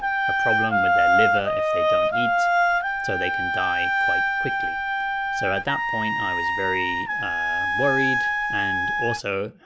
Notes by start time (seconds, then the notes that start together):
0.00 G5
0.70 F5
1.43 D#5
2.11 F5
2.81 G5
5.66 A#5
7.07 G#5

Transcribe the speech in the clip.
a problem with their liver if they don't eat, so they can die quite quickly. So at that point, I was very uh, worried and also